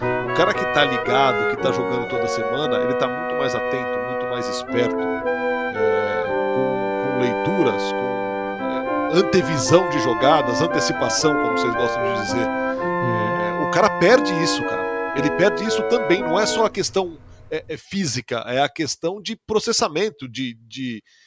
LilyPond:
<<
  \new Staff \with { instrumentName = "trumpet" } { \time 4/4 \tempo 4 = 115 b'8 cis''8 dis''4 f''4 fis''4~ | fis''4 dis''2.~ | dis''4 e''8 fis''8 g''4 fis''4 | g''1~ |
g''2~ g''8 a''4.~ | a''8 g''4 f''4 g''4.~ | g''8 a''2~ a''8 gis''4~ | gis''2 fis''2 | }
  \new Staff \with { instrumentName = "horn" } { \time 4/4 fis'4 b'2 ais'4 | cis''4 b'2.~ | b'4 a'4 b'4 c''4~ | c''4 b'2.~ |
b'8 c''2. d''8~ | d''4 e''8 a'4 d''4 c''8~ | c''2. b'4 | ais'4 gis'4 cis''4 b'8 a'8 | }
  \new Staff \with { instrumentName = "trombone" } { \time 4/4 dis'8 e'8 fis'4 gis'4 cis'4 | fis'1~ | fis'4 e'2 a'4 | d'1~ |
d'8 e'8 f'8 g'8 e'8 f'4.~ | f'4 e'8 f'2 e'8~ | e'8 f'2.~ f'8 | e'2. dis'4 | }
  \new Staff \with { instrumentName = "tuba" } { \time 4/4 b,4 b8 ais8 gis4 fis4 | ais4 b2.~ | b4 c'4 b4 a4 | g1~ |
g8 c'8 d'8 e'8 c'8 f'8 e'8 d'8 | c'8 b8 cis'8 d'8 c'8 ais8 g8 c'8~ | c'8 f2~ f8 d'4 | cis'4 b4 a4 b4 | }
>>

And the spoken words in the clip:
O cara que está ligado, que está jogando toda semana, ele está muito mais atento, muito mais esperto, é, com, com leituras, com é, antevisão de jogadas, antecipação, como vocês gostam de dizer. Uhum. É, o cara perde isso, cara. Ele perde isso também. Não é só a questão física, é a questão de processamento, de, de,